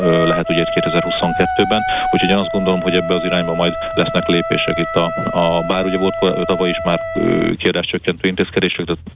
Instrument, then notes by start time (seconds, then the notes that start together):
flute
0.00 D#5
0.44 E5
1.18 F#5
2.39 E5